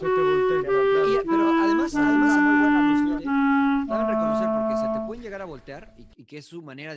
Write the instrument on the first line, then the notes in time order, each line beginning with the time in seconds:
clarinet
0.00 F#4
0.64 G4
1.24 E4
1.92 D4
3.22 C#4
3.86 A3